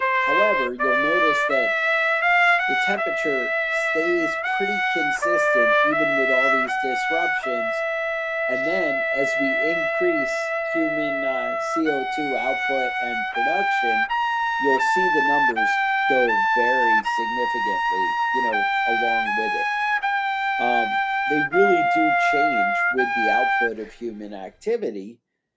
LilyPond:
\new Staff \with { instrumentName = "trumpet" } { \time 4/4 \tempo 4 = 81 c''4 d''4 e''4 f''8 fis''8 | e''2 fis''4 d''4 | e''4 fis''4 e''2~ | e''1 |
fis''2 g''4 ais''4 | a''4 g''4 a''4 ais''4~ | ais''4 g''4 gis''4 g''4~ | g''4 f''2 g''4 | }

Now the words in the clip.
However, you'll notice that the temperature stays pretty consistent even with all these disruptions. And then as we increase human uh, CO2 output and production, you'll see the numbers go very significantly, you know, along with it. Um, they really do change with the output of human activity.